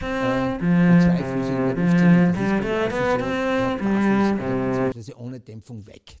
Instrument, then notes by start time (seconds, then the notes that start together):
cello
0.01 C4
0.60 F3
1.19 C3
1.76 F3
2.35 G3
2.62 A3
2.90 B3
3.19 C4
3.80 G3
4.38 C3